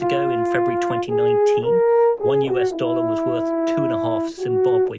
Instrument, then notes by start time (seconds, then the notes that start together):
horn
0.00 F4
1.08 G#4
1.63 A#4
2.19 G#4
2.47 F#4
2.71 E4
4.37 F#4